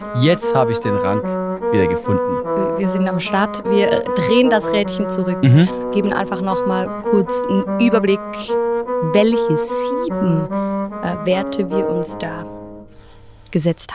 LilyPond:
\new Staff \with { instrumentName = "bassoon" } { \time 4/4 \tempo 4 = 149 gis4 ais4 b4 fis4 | ais4 b4 e4 fis4 | gis4 ais4 b4 dis8 e8 | fis2 b,2 |
b4 gis8 ais8 b4 g4 | gis4 ais4 b4 ais4 | b4 fis4 g4 gis4 | cis4 dis4 gis,2 | }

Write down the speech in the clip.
jetzt habe ich den Rang wieder gefunden. Wir sind am Start. Wir äh, drehen das Rädchen zurück, Mhm. geben einfach nochmal kurz einen Überblick, welche sieben äh, Werte wir uns da gesetzt